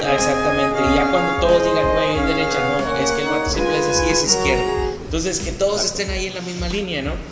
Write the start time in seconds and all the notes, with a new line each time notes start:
0.00 C4 G#4 D#5 G#5
0.73 C#4 F5
1.09 C#5
1.43 G#3 C5 D#5
2.13 C#4 C#5 F5
2.49 B3
2.83 A#3 C#4 F#5
3.21 D#4
3.53 G#3 F4 B4 G#5
4.26 F#3 F#4 A#4 A#5
4.63 G#4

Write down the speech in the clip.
ah, exactamente, y ya cuando todos digan, güey, es derecha, no, es que el vato siempre les decía es izquierda. Entonces, que todos estén ahí en la misma línea, ¿no?